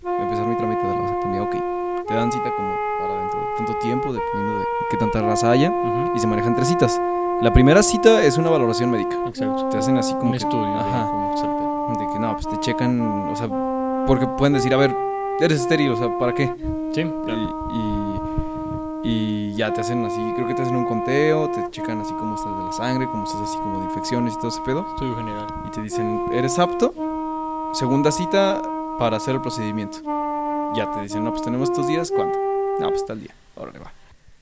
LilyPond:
\new Staff \with { instrumentName = "saxophone" } { \time 4/4 \tempo 4 = 58 f'2 gis'2 | ais'4 f'2.~ | f'4 c'4 d'2 | dis'8 d'8 c'4 g'4 f'4 |
dis'2. f'4~ | f'4 dis'2.~ | dis'4 f'4 dis'2~ | dis'4 d'4 dis'8 f'8 g'4 | }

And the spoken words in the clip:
Empezar mi trámite de la vasectomía, ok. Te dan cita como para dentro de tanto tiempo, dependiendo de qué tanta raza haya. Ujú. y se manejan tres citas. La primera cita es una valoración médica. Exacto. Te hacen así como un que- estudio ajá. de pedo. De que no, pues te checan, o sea, porque pueden decir, a ver, eres estéril, o sea, ¿para qué? Sí, claro. Y, y, y ya te hacen así, creo que te hacen un conteo, te checan así como estás de la sangre, como estás así como de infecciones y todo ese pedo. Estudio general. Y te dicen, ¿eres apto? Segunda cita para hacer el procedimiento. Ya te dicen, no, pues tenemos estos días, ¿cuándo? No, pues tal día, órale va.